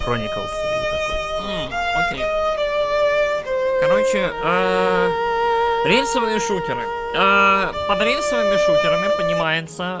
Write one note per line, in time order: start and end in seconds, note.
0.00 1.69 D#5
1.71 2.14 F5
2.17 2.57 D#5
2.57 3.42 D5
3.45 4.29 C5
4.29 7.72 A#4
7.72 9.43 D5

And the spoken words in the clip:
Chronicles и такой. Окей. Короче, э, рельсовые шутеры. Э, под рельсовыми шутерами понимается